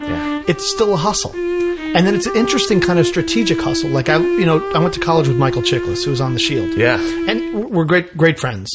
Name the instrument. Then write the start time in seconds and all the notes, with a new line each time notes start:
viola
0.00 D4
0.43 G4
1.33 F4
1.77 D#4
2.03 F4
2.24 G4
2.69 F4
3.14 E4
4.04 F4
4.49 G4
4.94 F4
6.25 E4